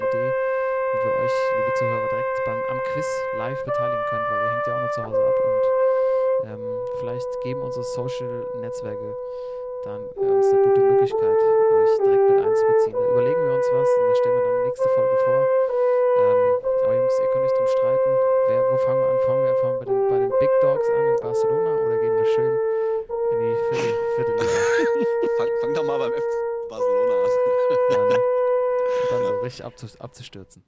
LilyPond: \new Staff \with { instrumentName = "horn" } { \time 4/4 \tempo 4 = 65 c''1 | d''4. c''4. b'4~ | b'2. g'4 | a'4 g'8 a'8 b'2 |
c''4 b'4 c''2~ | c''4. g'8 c''8 ais'8 a'4~ | a'4 ais'2.~ | ais'4 b'2. | }